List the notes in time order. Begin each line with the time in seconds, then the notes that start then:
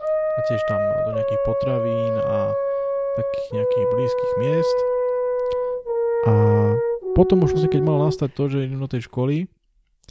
0.00 D#5
1.13 C#5
3.50 B4
5.85 A#4
7.02 F#4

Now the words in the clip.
a tiež tam do nejakých potravín a takých nejakých blízkych miest. A potom už vlastne keď mal nastať to, že idem do tej školy,